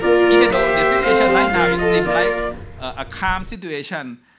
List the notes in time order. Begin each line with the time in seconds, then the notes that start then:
0.00 A#3 F4 A#4 D5
0.50 G4 C5 E5
1.02 A3 C4 F5
1.27 G3
1.50 F3 F4 A#4
1.78 A4 D#5
2.04 A#3 A#4 D5